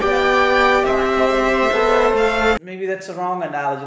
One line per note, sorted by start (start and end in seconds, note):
0.00 0.83 B3
0.00 1.71 G4
0.00 0.86 D5
0.00 0.84 G5
0.83 1.69 C4
0.83 2.57 C5
0.83 2.13 E5
1.71 2.13 B3
1.71 2.57 A4
2.13 2.56 A3
2.13 2.57 F5